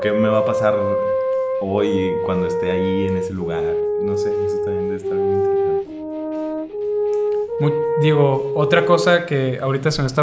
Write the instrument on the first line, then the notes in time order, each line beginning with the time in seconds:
horn
0.00 C5
1.68 A#4
3.37 G#4
5.01 G4
5.85 D#4
6.69 G#4
7.48 A#4
8.33 G#4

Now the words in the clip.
qué me va a pasar hoy cuando esté ahí en ese lugar. No sé, eso también debe estar bien interesante. Mu- digo, otra cosa que ahorita se me está